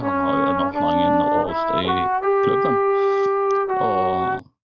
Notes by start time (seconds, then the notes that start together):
0.00 C#4
0.73 D4
1.47 E4
1.87 F#4
2.22 G4
3.68 F#4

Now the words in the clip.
Han har jo enormt mange år i klubben. Og